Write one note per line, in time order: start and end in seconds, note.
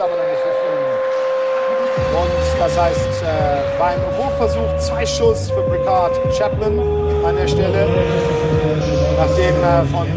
0.00 3.27 C5
3.31 5.47 C#5
5.47 6.57 C5
6.57 7.66 G#4
7.66 8.75 A#4
8.79 9.85 C5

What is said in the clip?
aber dann gepfiffen. Und das heißt, äh, beim Wurfversuch zwei Schuss für Bricard Chapman an der Stelle, nachdem äh, von